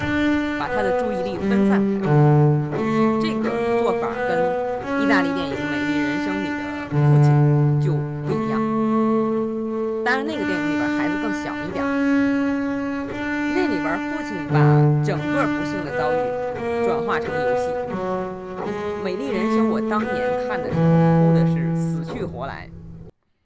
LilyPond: \new Staff \with { instrumentName = "double bass" } { \time 4/4 \tempo 4 = 87 d'4 b4 g4 d4 | a4 ais4 b4 cis'4 | d'2 d2 | a2. d'4~ |
d'4 cis'2 d'4~ | d'4 d4 d'4 b4 | ais4 b4 fis4 gis4 | a4 b4 e2 | }